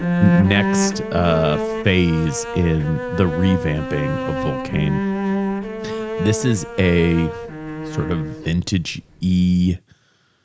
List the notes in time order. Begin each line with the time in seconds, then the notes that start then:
0.00 F3
0.44 G3
0.92 A3
1.85 A#3
2.83 B3
3.76 C4
4.69 G3
5.62 A3
6.55 A#3
7.48 D#3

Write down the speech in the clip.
next uh, phase in the revamping of Vulcain. This is a sort of vintage e